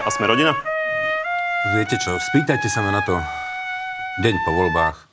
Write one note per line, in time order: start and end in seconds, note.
0.00 0.61 C#5
0.64 1.23 D#5
1.23 1.85 F5
1.85 2.46 F#5
2.47 3.07 G#5
3.07 4.30 F#5
4.30 4.91 A5